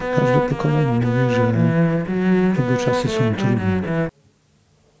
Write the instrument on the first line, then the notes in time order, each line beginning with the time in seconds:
cello
0.00 B3
0.50 A#3
1.03 B3
1.54 E3
2.07 F#3
2.55 B3
3.06 A3
3.36 G3
3.57 F#3
3.86 E3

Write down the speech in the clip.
Każde pokolenie mówi, że jego czasy są trudne.